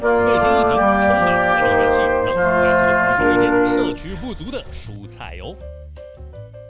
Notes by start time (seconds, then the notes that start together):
0.00 A#3 F4 D5
0.38 A3
0.75 G3 G4
1.18 F3
1.58 D#3 C5
2.33 F3 F4
2.40 A3
3.16 A#2 D4 A#4